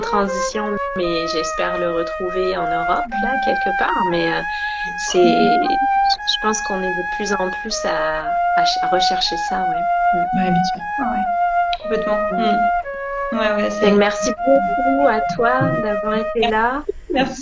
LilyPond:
\new Staff \with { instrumentName = "flute" } { \time 4/4 \tempo 4 = 117 ais'8 c''8 cis''4 dis''2~ | dis''4 f''4 g''4. ais''8 | gis''2 f''4 g''4 | gis''2. dis''4 |
f''4 fis''4 gis''8 fis''8 f''4 | fis''4 gis''8 fis''8 f''4 dis''4 | f''4 cis''4 dis''2 | f''2 dis''2 | }